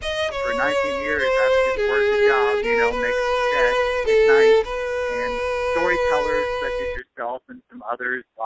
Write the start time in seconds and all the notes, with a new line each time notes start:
0.02 D#5
0.31 C#5
1.18 C5
1.76 G#4
2.62 A#4
2.91 B4
4.05 A4
4.64 B4